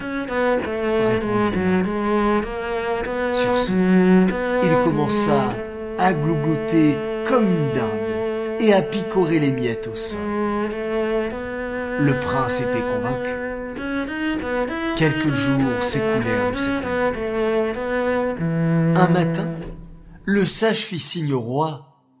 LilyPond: \new Staff \with { instrumentName = "cello" } { \time 4/4 \tempo 4 = 98 cis'8 b8 a4 gis8 fis8 gis4 | ais4 b4 fis4 b4 | gis4 a2.~ | a1~ |
a8 gis4 a4 b4.~ | b2~ b8 cis'8 dis'8 b8 | e'8 dis'8 cis'8 b8 a8 b8 cis'8 b8 | a4 b4 e2 | }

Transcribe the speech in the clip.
répondit l'homme. Sur ce, il commença à glouglouter comme une dinde et à picorer les miettes au sol. Le prince était convaincu Quelques jours s'écoulèrent de cette manière. Un matin, le sage fit signe au roi